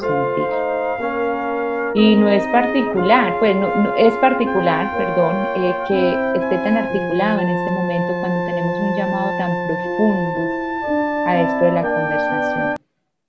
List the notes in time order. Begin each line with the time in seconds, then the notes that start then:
0.00 A3 F4 C5 F5
0.49 D#4
0.97 A#3 C#4 A#4
1.96 C4 D#4 D#5
2.49 G#4
2.95 C#4 F4 F5
4.41 C4 G5
4.91 A#3 C#5
5.90 C4 E4 C5
6.40 G#5
6.89 F3 F4
7.37 A5
9.84 F4
10.34 E4
10.81 D5
10.87 D4
11.30 C4 E4
11.80 A#3 D4 G5
12.28 B3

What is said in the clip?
sentir. Y no es particular, pues no, es particular, perdón, eh, que esté tan articulado en este momento cuando tenemos un llamado tan profundo a esto de la conversación,